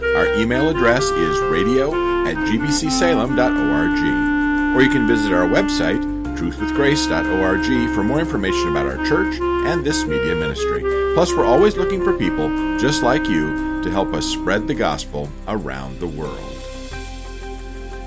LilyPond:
\new Staff \with { instrumentName = "clarinet" } { \time 4/4 \tempo 4 = 128 ais'4 dis'8 f'8 g'2 | f'4 dis'8 d'8 c'4 d'4~ | d'1~ | d'2 dis'2~ |
dis'2 f'4 dis'4 | f'4 dis'8 ais'4 gis'8 g'4 | f'4 g'8 f'8 dis'2~ | dis'1 | }